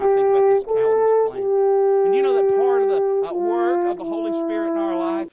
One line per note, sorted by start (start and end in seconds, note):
0.00 0.63 G4
0.66 1.32 A4
1.34 3.30 G4
3.30 3.96 F4
3.96 5.28 E4